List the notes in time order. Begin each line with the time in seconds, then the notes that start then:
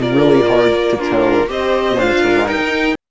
0.00 A#3 F4 A#4 D5
0.98 D4 F4 A#4
1.47 C4 G4 C5 D#5
1.97 D4 F4 F5
2.21 A#4
2.45 D#4 G5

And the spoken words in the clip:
really hard to tell when it's a riot.